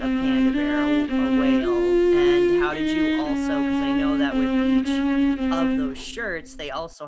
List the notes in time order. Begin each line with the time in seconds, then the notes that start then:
0.00 C4
0.54 D4
1.09 C4
1.62 F4
2.71 D#4
3.25 C#4
4.30 C4
4.84 C#4
5.36 C4